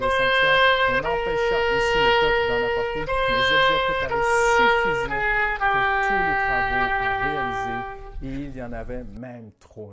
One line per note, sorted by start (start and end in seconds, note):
0.00 1.02 C5
1.03 3.06 A#4
3.07 4.09 C5
4.09 5.08 A#4
5.08 5.59 G#4
5.59 8.14 G4